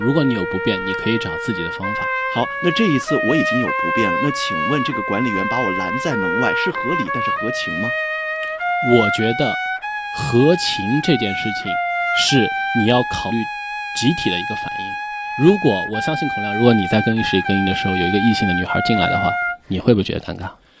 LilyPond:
\new Staff \with { instrumentName = "trumpet" } { \time 4/4 \tempo 4 = 98 ais'2. c''4 | cis''4 dis''4 c''4 cis''4 | c''2 ais'4 c''8 cis''8 | dis''2 f''4 fis''4 |
gis''2 fis''4 f''4 | g''4 gis''2.~ | gis''2 g''2 | gis''8 g''2 f''4. | }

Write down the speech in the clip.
如果你有不便，你可以找自己的方法。好，那这一次我已经有不便了。那请问这个管理员把我拦在门外是合理，但是合情吗？我觉得合情这件事情是你要考虑集体的一个反应。如果我相信孔亮，如果你在更衣室里更衣的时候，有一个异性的女孩进来的话，你会不会觉得尴尬？